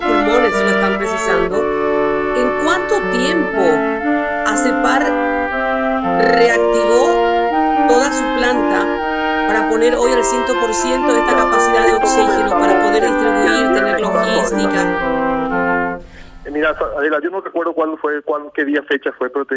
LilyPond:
<<
  \new Staff \with { instrumentName = "flute" } { \time 4/4 \tempo 4 = 120 f''4 e''2 d''4~ | d''2. e''4 | f''2. e''4 | f''4 d''4 f''4 g''4 |
gis''2 g''4. gis''8 | ais''4 a''2 g''4~ | g''4 f''4 g''8 f''8 e''4 | d''8 c''8 ais'4 c''8. ais'16 a'4 | }
  \new Staff \with { instrumentName = "oboe" } { \time 4/4 e''8 d''4. cis''4 a'4~ | a'1~ | a'2 g'2 | a'4 ais'2. |
c''4 ais'2. | c''2 d''2 | c''8 ais'8 a'4 g'2 | a'4 g'2 f'4 | }
  \new Staff \with { instrumentName = "clarinet" } { \time 4/4 f'8 a'8 ais'4 a'8 g'8 fis'4~ | fis'2. cis'4 | d'2. c'4~ | c'4 f'2 dis'4~ |
dis'4 f'4 dis'2 | g'4 f'2. | e'4 f'4 d'4 c'4 | a4 d'4 c'2 | }
  \new Staff \with { instrumentName = "bassoon" } { \time 4/4 d'4 g4 a4 d4~ | d2 fis4 a4 | d'4 c'4 b4 c'4 | f4 ais2 dis'8 d'8 |
c'4 d'4 dis'2 | e'4 f'8 e'8 d'8 c'8 ais4 | c'4 d'4 b4 c'4 | fis4 g8 f8 e4 f4 | }
>>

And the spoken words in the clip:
pulmones se lo están precisando, ¿en cuánto tiempo ACEPAR reactivó toda su planta para poner hoy al 100% de esta capacidad de oxígeno, para poder distribuir, tener logística? Eh, mira, Adela, yo no recuerdo cuándo fue, cuándo, qué día fecha fue, pero te